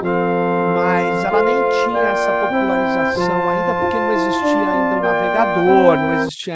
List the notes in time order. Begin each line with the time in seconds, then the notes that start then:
0.00 F3 C4 A4 F5
1.29 A3 F4 C5
1.91 A#3 D5 G5
2.49 C4 E4 C5
3.15 F3 F4 A5
3.81 F4
4.12 E4
4.41 D4 D5
4.71 C4
5.00 A#3 G5
5.65 C4 E4 C5
5.99 A#4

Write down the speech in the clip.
Mas ela nem tinha essa popularização ainda, porque não existia ainda o navegador, não existia